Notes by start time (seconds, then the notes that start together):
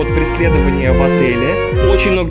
0.00 A#3 C#4 F4 A#4
0.42 F#3 A#4
0.82 F3 F4 A4 C5
1.29 A#3 A#4 C#5
1.52 F#4
1.75 C4 C5 D#5